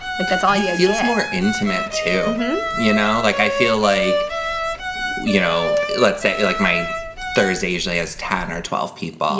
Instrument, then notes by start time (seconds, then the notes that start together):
violin
0.00 F#5
0.46 G#5
1.41 F#5
1.65 E5
1.90 D#5
2.38 E5
3.30 C#5
3.82 D5
4.29 E5
4.78 F#5
5.26 D5
6.21 E5
7.16 F#5